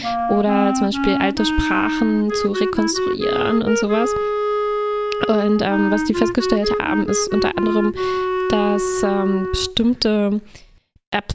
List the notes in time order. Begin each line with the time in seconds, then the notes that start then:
0.00 A#3
0.44 C4
0.89 C#4
1.33 D#4
2.26 G#4
2.51 F#4
2.73 E4
2.92 F#4
3.17 G#4
3.62 A#4
3.86 G#4
5.66 D#4
6.10 F4
6.36 F#4
6.59 G#4
6.81 D#4
7.05 G#4
7.27 F#4
7.52 F4
7.93 F#4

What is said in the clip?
oder zum Beispiel alte Sprachen zu rekonstruieren und sowas. Und ähm, was die festgestellt haben, ist unter anderem, dass ähm, bestimmte ab